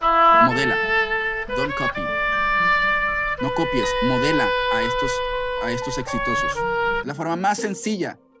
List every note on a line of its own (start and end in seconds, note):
0.01 0.49 E4
0.49 1.45 A4
1.48 1.68 B4
1.68 1.92 C#5
1.94 3.38 D5
3.38 6.04 B4
6.06 6.55 C#5
6.55 7.03 A#4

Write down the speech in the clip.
modela, don't copy, no copies, modela a estos, a estos exitosos. la forma más sencilla,